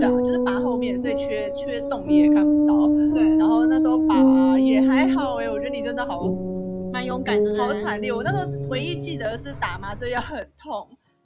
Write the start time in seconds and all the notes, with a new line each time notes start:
0.00 B3
1.03 C#4
2.06 D4
3.10 D#4
4.13 C4
5.16 C#4
6.22 F#3
7.26 G#3
8.26 C#3